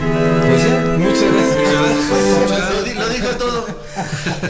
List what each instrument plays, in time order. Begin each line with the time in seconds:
0.00 cello E3, viola B3, violin G#4 E5
0.99 cello A3, viola C4, violin E4 C5
1.54 cello D3, viola D4, violin A4
2.07 cello G3, violin G4 B4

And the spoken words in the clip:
Pues ya, muchas gracias. Muchas gracias. Lo, di- lo dijo todo.